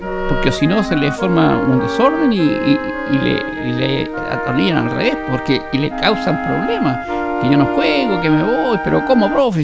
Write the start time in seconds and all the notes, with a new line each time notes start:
0.00 F#3 F#4 A#4 D#5
0.58 G#3 C4 G#4
0.88 F#4
1.16 A#3 C#4 F4 C#5
1.77 G4
2.34 C4 D#4 G#4 C5
2.91 C#4
3.54 D#4 A#4
4.11 F4
4.70 G4
5.87 C4 G#4 F5
7.04 D4 F4 A#4
8.22 D#4 G5
8.84 D4